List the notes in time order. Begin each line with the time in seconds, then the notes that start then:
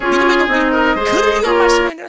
0.00 C#4 F4 G#4 C#5
0.47 C4 D#4 D#5
0.71 A#4
0.95 G#3 G#4 C5
1.42 A#3 F4 A#4 C#5